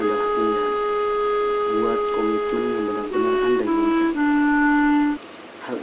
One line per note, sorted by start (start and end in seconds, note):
0.00 3.10 G#4
3.10 3.62 F#4
3.63 4.13 E4
4.13 5.17 D4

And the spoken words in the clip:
adalah pilihan. Buat komitmen yang benar-benar Anda inginkan. Hal